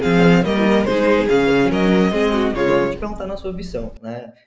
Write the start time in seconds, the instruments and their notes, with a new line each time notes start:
0.00 cello F3, viola C4, violin G#4 F5
0.44 cello G3, viola A#3, violin A#4 D#5
0.84 cello G#3, viola D#4, violin G#4 C5
1.28 cello C#3, viola C#4, violin F5
1.70 cello F#3, violin A#4 D#5
2.11 cello G#3, viola C4, violin G#4
2.33 violin F#4
2.54 cello C#3, viola G#3, violin F4 C#5